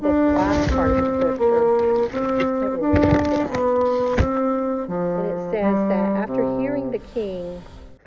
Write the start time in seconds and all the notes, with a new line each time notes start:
0.00 D4
0.69 C4
1.38 A#3
2.12 C4
2.79 D4
3.49 B3
4.18 C4
4.87 F3
5.61 G3
6.25 C3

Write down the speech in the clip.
this last part of the scripture that we're reading today. And it says that after hearing the king,